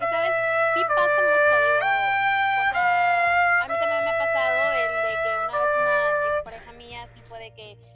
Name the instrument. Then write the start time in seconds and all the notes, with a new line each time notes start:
trumpet
0.00 E5
0.88 D5
1.81 G5
2.74 F5
3.68 E5
5.52 D5